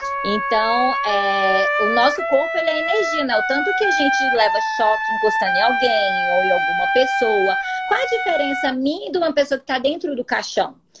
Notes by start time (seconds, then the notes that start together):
0.00 C#5
1.08 D5
2.18 E5
3.30 F#5
3.82 G5
4.37 A5
5.45 G5
7.63 F#5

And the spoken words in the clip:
Então, é, o nosso corpo ele é energia, né? O tanto que a gente leva choque encostando em alguém ou em alguma pessoa. Qual a diferença minha de uma pessoa que está dentro do caixão?